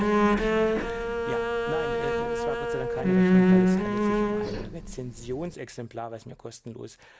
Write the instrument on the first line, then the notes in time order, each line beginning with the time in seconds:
cello
0.00 G#3
0.38 A3
0.81 A#3
3.03 F#3
3.78 G#3